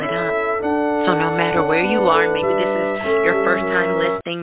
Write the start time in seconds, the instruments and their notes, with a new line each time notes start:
0.00 tuba C#4, trombone E4, horn A4, trumpet E5
0.59 trombone D4, tuba D4, trumpet F#5
1.55 tuba C#4
1.80 tuba B3, horn B4
2.10 tuba A3
2.41 tuba G3, trumpet E5
3.02 tuba A3, trombone C#4, horn A4
3.31 tuba G3
3.59 tuba F#3, horn A#4